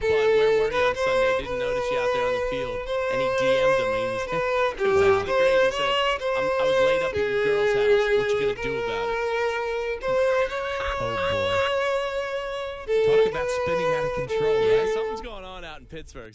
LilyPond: \new Staff \with { instrumentName = "violin" } { \time 4/4 \tempo 4 = 126 a'4. b'8 c''4 b'4~ | b'2 c''2~ | c''4 b'4 g'4 c''4 | cis''4 c''2 gis'4~ |
gis'2 ais'2~ | ais'4 c''4 cis''2~ | cis''2. a'4 | b'2 a'2 | }